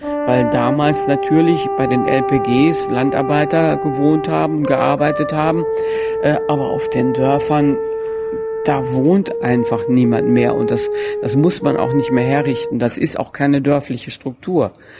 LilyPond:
\new Staff \with { instrumentName = "horn" } { \time 4/4 \tempo 4 = 150 d'2 g'2~ | g'1~ | g'2.~ g'8 c''8~ | c''8 d''4 a'2~ a'8~ |
a'1~ | a'2. ais'4~ | ais'4 gis'2.~ | gis'4 ais'2. | }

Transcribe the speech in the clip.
weil damals natürlich bei den LPGs Landarbeiter gewohnt haben, gearbeitet haben, äh, aber auf den Dörfern da wohnt einfach niemand mehr und das, das muss man auch nicht mehr herrichten. Das ist auch keine dörfliche Struktur.